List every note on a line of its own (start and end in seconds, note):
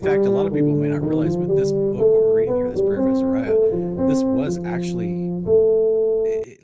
0.02 0.51 G3
0.51 1.00 D3
1.01 1.23 D#3
1.23 1.47 F3
1.47 1.97 G3
1.98 2.47 A3
2.47 2.71 B3
2.74 2.95 G3
2.95 3.45 C4
3.46 3.71 A3
3.72 3.96 F3
3.97 4.45 C4
4.45 5.45 F3
5.45 6.44 A3